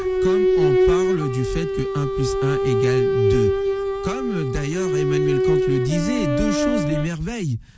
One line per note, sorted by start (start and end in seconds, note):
0.00 1.18 F#4
1.19 4.72 G4
4.72 5.89 F#4
5.89 7.06 D4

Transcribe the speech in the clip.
comme on parle du fait que 1 plus 1 égale 2. Comme d'ailleurs Emmanuel Kant le disait, deux choses l'émerveillent.